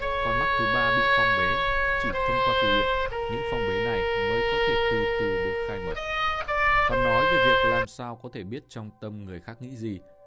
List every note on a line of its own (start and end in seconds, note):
0.00 2.13 C#5
2.13 3.08 C5
3.11 5.95 A#4
5.95 6.42 D#5
6.47 6.91 D5
6.91 7.85 C5